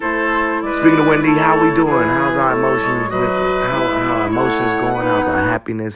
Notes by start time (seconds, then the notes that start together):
0.00 A3 E4 A4 C5
0.61 G#3 B4 D5
1.22 A3 A4 C#5
1.85 E3 G#4 B4
2.47 A3 A4 C#5
2.81 G#3
3.07 F#3 F#4 B4 D#5
3.67 G#3 E4 E5
4.31 A3 C#5 F#5
4.94 B3 D#4 B4
5.25 F#4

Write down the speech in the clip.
Speaking of Wendy, how we doing? How's our emotions? How how our emotions going? How's our happiness?